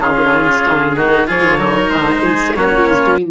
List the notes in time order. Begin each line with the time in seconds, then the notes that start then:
0.00 C#3 C#4 F4 G#4
0.95 D#3 D#4 F#4
1.27 F3 F4 G#4 C#5
1.57 F#3 D#4 A#4
1.89 G#3 C5
2.24 G#4
2.54 A#3 C#4 F#4 C#5
2.88 F4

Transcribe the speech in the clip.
Albert Einstein that you know uh, insanity is doing